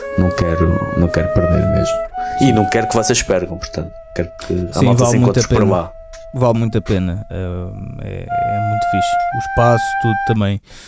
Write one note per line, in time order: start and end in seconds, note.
0.00 1.03 C#5
1.04 1.54 D#5
1.54 2.06 E5
2.10 3.11 F#5
3.11 8.27 E5
8.27 9.31 F5
9.31 10.34 G5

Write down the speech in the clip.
não quero, não quero perder mesmo. E não quero que vocês percam, portanto, quero que a Sim, malta vale se encontre por lá. Vale muito a pena. Uh, é, é, muito fixe. O espaço, tudo também.